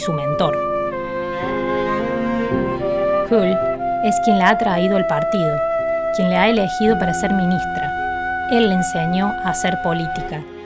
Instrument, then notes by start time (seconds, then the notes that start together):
flute
0.00 D5
0.91 C5
2.79 D5
3.29 E5
3.77 F5
4.69 E5
6.55 F#5